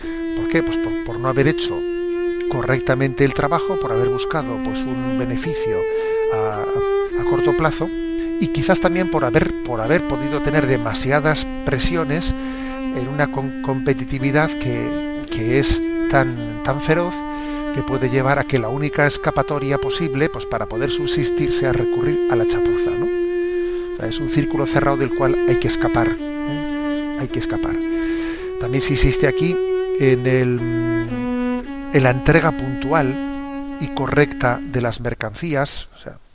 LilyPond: \new Staff \with { instrumentName = "viola" } { \time 4/4 \tempo 4 = 55 e'4 f'2 g'4 | c'4 a'4 g'8 f'8 e'4~ | e'4 d'4 c'2~ | c'4 d'4 e'4 d'4~ |
d'4 g'2 f'4~ | f'2 e'4 f'8 e'8 | d'4 e'4 fis'2 | e'8 b8 cis'2. | }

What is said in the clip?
¿Por qué? Pues por, no haber hecho correctamente el trabajo, por haber buscado pues un beneficio a, corto plazo y quizás también por haber, por haber podido tener demasiadas presiones en una competitividad que, que es tan, tan feroz que puede llevar a que la única escapatoria posible pues para poder subsistir sea recurrir a la chapuza ¿no? o sea, es un círculo cerrado del cual hay que escapar ¿eh? hay que escapar también se insiste aquí en, el, mm, en la entrega puntual y correcta de las mercancías o sea,